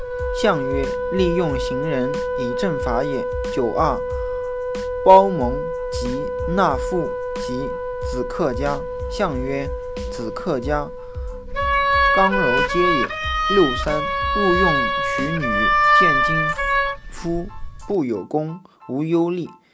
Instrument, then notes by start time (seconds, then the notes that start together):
oboe
0.00 B4
11.54 C#5
12.30 B4
12.68 C#5
13.08 D#5
13.88 C#5
15.40 D5
16.56 C#5